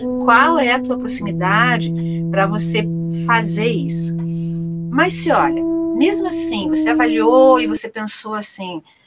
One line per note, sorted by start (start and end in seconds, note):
0.00 1.19 B3
1.19 5.38 E3
5.38 6.58 E4
6.61 7.77 D#4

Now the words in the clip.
qual é a tua proximidade para você fazer isso. Mas se olha, mesmo assim, você avaliou e você pensou assim,